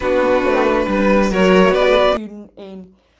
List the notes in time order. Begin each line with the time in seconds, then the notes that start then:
0.00 B3 D4 F#4 B4
0.43 A3
0.87 G3 B4
1.30 F#3 F#4 A#4 C#5
1.69 B3 B4 D5